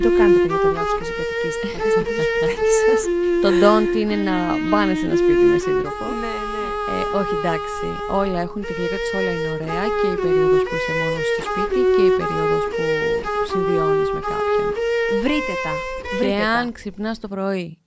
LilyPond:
\new Staff \with { instrumentName = "viola" } { \time 4/4 \tempo 4 = 118 f'4 g'8 gis'8 ais'4. a'8 | ais'4 a'4 f'2 | dis'2 f'4 fis'8 gis'8~ | gis'1~ |
gis'4 ais'2 gis'4 | fis'4 b'4 ais'8 gis'8 fis'4 | gis'4 ais'4 gis'8 g'4. | gis'4 ais'4 c''4. b'8 | }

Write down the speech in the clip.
το κάνετε, παιδιά, το λάθος και συγκατοικήσετε. Καθίστε εκεί στο σπιτάκι σας. το don't είναι να μπάνε σε ένα σπίτι με σύντροφο. ναι, ναι. Ε, όχι, εντάξει. Όλα έχουν τη γλυκά τους, όλα είναι ωραία. Και η περίοδος που είσαι μόνος στο σπίτι και η περίοδος που συμβιώνεις με κάποιον. Βρείτε τα. Βρείτε και τα. αν ξυπνάς το πρωί